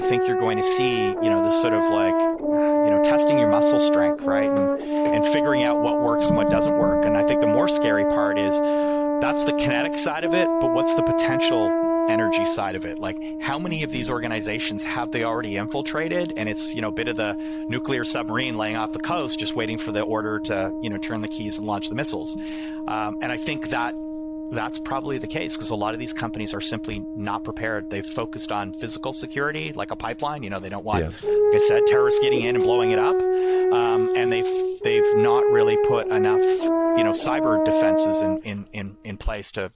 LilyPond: \new Staff \with { instrumentName = "horn" } { \time 4/4 \tempo 4 = 50 fis'4 e'4 d'4. cis'8 | d'1~ | d'8 e'2 dis'4.~ | dis'1~ |
dis'1~ | dis'1~ | dis'2 gis'4 fis'4~ | fis'4 gis'4 fis'8 e'8 dis'4 | }